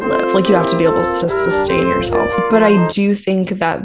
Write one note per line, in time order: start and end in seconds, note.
0.00 0.44 A3
0.00 1.27 C4
0.00 0.44 F4
0.00 0.42 C5
0.44 0.86 A#3
0.44 0.86 E4
0.44 0.83 G4
0.83 1.06 A3
0.83 1.27 F4
0.83 1.25 A4
1.06 1.27 A#3
1.27 1.67 G3
1.27 1.48 E4
1.27 1.91 G4
1.27 1.67 A#4
1.49 1.70 D4
1.67 2.08 A3
1.67 2.09 C4
1.67 2.09 C5
1.91 2.29 F4
2.09 2.30 A#3
2.09 2.50 A#3
2.09 2.52 D5
2.29 2.73 F4
2.29 2.71 A#4
2.50 2.91 F3
2.50 2.92 C5
2.72 2.92 D#4
2.72 2.92 A4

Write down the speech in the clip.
live like you have to be able to sustain yourself but i do think that